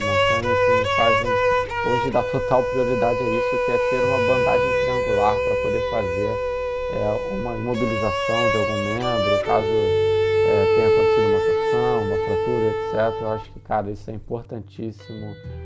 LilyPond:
\new Staff \with { instrumentName = "violin" } { \time 4/4 \tempo 4 = 143 cis''4 b'4 cis''4 b'4 | ais'4 b'2.~ | b'1~ | b'1~ |
b'2~ b'8 cis''4.~ | cis''4. d''4 a'4.~ | a'1~ | a'1 | }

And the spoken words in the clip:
montanha que me fazem hoje dar total prioridade a isso, que é ter uma bandagem triangular para poder fazer é, uma imobilização de algum membro, caso é, tenha acontecido uma torção, uma fratura, etc. Eu acho que, cara, isso é importantíssimo